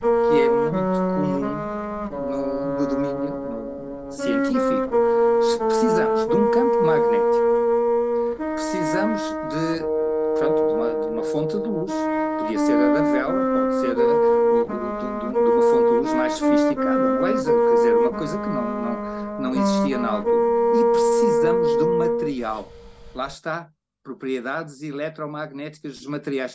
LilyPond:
\new Staff \with { instrumentName = "bassoon" } { \time 4/4 \tempo 4 = 86 ais4 fis4 gis4 cis4~ | cis2 cis'8 c'8 ais4 | a4 ais2. | dis'2 dis2~ |
dis4 dis'4 d'4 c'4 | ais4 gis4 ais4 dis'8 d'8 | c'4 ais4 gis2 | g8 gis8 ais2. | }